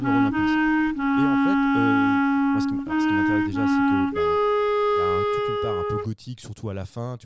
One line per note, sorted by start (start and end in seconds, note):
0.00 0.30 C#4
0.30 0.94 D#4
0.94 2.85 C#4
2.85 3.49 D#4
3.50 4.12 C#4
4.12 6.03 G#4